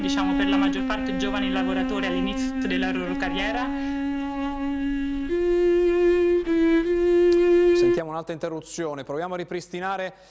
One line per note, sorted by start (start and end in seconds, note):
0.00 0.74 C#4
0.74 3.02 C4
3.05 5.29 C#4
5.29 6.43 F4
6.46 6.84 E4
6.84 7.98 F4